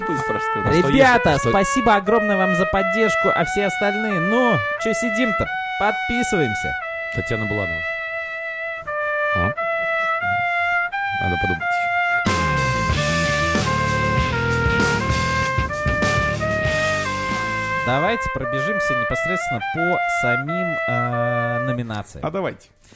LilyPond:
\new Staff \with { instrumentName = "trumpet" } { \time 4/4 \tempo 4 = 88 a'4. b'8 cis''4 dis''4 | e''4 fis''4 d''4 e''4 | fis''2 e''2~ | e''4 d''4 e''4 f''4 |
g''4 f''4 c''4 d''4 | c''4 ais'4 c''4 d''4 | dis''4 c''2 d''4 | e''8 f''16 g''16 f''4 e''4 d''4 | }